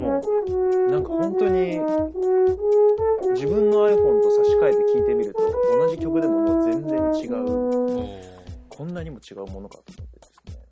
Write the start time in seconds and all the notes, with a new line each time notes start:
0.00 C#4
0.23 G#4
0.42 F#4
1.09 E4
1.29 F#4
1.67 D#4
2.14 F#4
2.57 G#4
2.97 A4
3.21 F#4
3.39 G#4
5.34 A4
5.52 B4
5.97 E4
6.82 D#4
7.26 B3